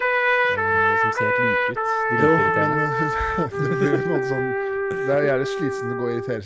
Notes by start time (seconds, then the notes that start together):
0.00 B4
0.56 A4
1.15 B4
1.76 A4
3.50 G4